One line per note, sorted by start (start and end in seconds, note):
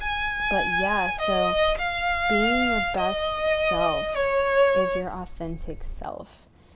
0.00 1.18 G#5
1.18 1.77 D#5
1.78 2.96 F5
2.97 4.15 D#5
4.15 5.04 C#5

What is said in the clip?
but yeah, so being your best self is your authentic self.